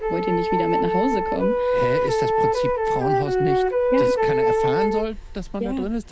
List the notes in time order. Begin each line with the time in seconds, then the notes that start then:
0.00 A4
1.39 B4
2.08 A4
2.54 B4
2.77 A4
3.00 G4
3.23 F#4
3.70 B4
4.16 A4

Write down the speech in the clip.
wollt ihr nicht wieder mit nach Hause kommen? Hä, ist das Prinzip Frauenhaus nicht, ja. dass keiner erfahren soll, dass man ja. da drin ist?